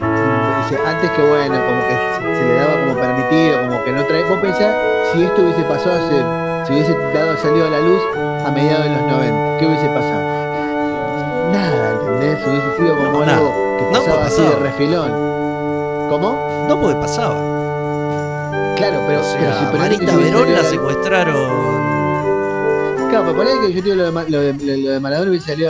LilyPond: <<
  \new Staff \with { instrumentName = "trumpet" } { \time 4/4 \tempo 4 = 81 a'4 cis''4 dis''4 e''4 | dis''4 e''4 fis''4 gis''4~ | gis''4 e''4 cis''4 fis''4~ | fis''1~ |
fis''16 e''4 d''8 e''2~ e''16~ | e''16 fis''2.~ fis''8.~ | fis''4 g''2 e''4 | d''4 c''4 b'4 a'8 b'16 c''16 | }
  \new Staff \with { instrumentName = "horn" } { \time 4/4 e'4 a'2 b'4~ | b'4 gis'4 b'2~ | b'2 a'2~ | a'2.~ a'16 b'8.~ |
b'8. a'4. b'4 a'8.~ | a'1~ | a'4 b'2 g'4 | a'4 g'8 fis'8 g'2 | }
  \new Staff \with { instrumentName = "trombone" } { \time 4/4 cis'4 e'4 fis'4 gis'4 | fis'4 e'4 dis'4 e'4~ | e'2. d'4~ | d'1~ |
d'8. cis'8 d'2 cis'8.~ | cis'16 d'2.~ d'8.~ | d'2. c'4~ | c'8 a8 d'2 e'8 c'8 | }
  \new Staff \with { instrumentName = "tuba" } { \time 4/4 a,4 a4 fis4 e4 | b4 cis'4 b8 a8 gis4 | e4 gis4 a4 d4~ | d2~ d16 d'8 cis'8 b8 a16~ |
a16 g8 a8 fis4 g4 a8.~ | a16 d2.~ d8.~ | d4 g2 c'4 | fis4 d4 g8 a8 c'8 a8 | }
>>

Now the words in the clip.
mm, antes que bueno, como que se, se le daba como permitido, como que no trae. Vos pensás, si esto hubiese pasado hace, si hubiese dado salido a la luz a mediados de los 90, ¿qué hubiese pasado? Nada, ¿entendés? Hubiese sido como No, algo nada. que No, pasaba pues así de refilón. ¿Cómo? No, porque pasaba. Claro, pero, o sea, pero si a ponele que Marita Verón la secuestraron. Claro, pero poner que yo digo lo de, lo, de, lo de Maradona hubiese salido